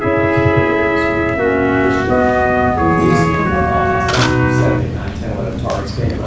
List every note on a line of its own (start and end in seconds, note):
0.00 1.36 C#4
0.00 1.38 E4
0.00 1.38 G#4
0.00 2.07 E5
1.36 2.05 A#3
1.36 2.06 C#4
1.36 2.75 F#4
2.06 3.07 B3
2.06 2.76 B3
2.06 2.77 D#5
2.75 3.45 E3
2.75 3.44 G#4
2.75 4.15 C#5
3.07 3.24 A#3
3.31 3.48 G#3
3.44 4.14 F#3
3.44 4.15 A#3
3.44 4.82 F#4
4.15 4.85 B2
4.15 4.84 D#4
4.15 4.83 B4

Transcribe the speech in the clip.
Doug said earlier this week that Christian needs to be more ball past that 7, 8, 9, 10, 11 targets game.